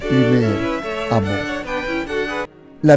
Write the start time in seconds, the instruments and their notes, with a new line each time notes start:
0.00 cello D4, viola F#4, violin A4 D5
0.41 cello C#4, viola E4, violin E5
0.61 violin B4
0.81 cello A3, viola A4, violin C#5
1.22 cello D4, violin D5 F#5
1.46 violin C#5
1.63 cello B3, viola D4, violin B4 G5
1.87 cello C#4, viola E4
2.05 cello D4, viola F#4, violin A4 F#5
2.27 viola G#4, violin B4